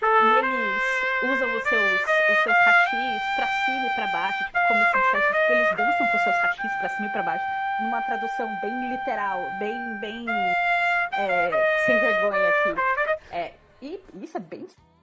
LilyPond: \new Staff \with { instrumentName = "trumpet" } { \time 4/4 \tempo 4 = 146 a'4 c''2. | d''4 dis''4 f''4 g''4~ | g''2. f''4 | c''8 d''8 dis''4 f''2 |
g''1~ | g''1~ | g''4 f''2 g''8 f''8 | dis''2 d''4 c''8 d''16 dis''16 | }